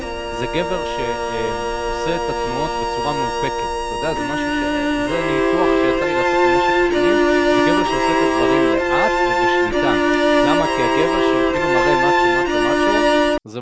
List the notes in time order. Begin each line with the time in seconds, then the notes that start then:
0.00 A#3 F4 D5 A#5
4.17 D4
5.06 E4 G4 C5
5.98 F4 A5
6.90 D4 D5 A#5
7.83 E4 G4 C5
8.78 F4 A5
9.71 D4 D5 A#5
10.62 E4 G4 C5
11.53 F4 A5
12.45 D4 D5 A#5